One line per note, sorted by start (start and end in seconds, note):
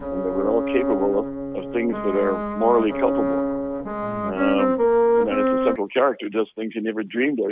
0.00 1.91 C#3
1.91 2.87 G#3
2.88 3.84 C#3
3.84 4.32 G#3
4.33 4.56 C#4
4.56 4.77 C4
4.77 5.25 A#3
5.29 5.76 C4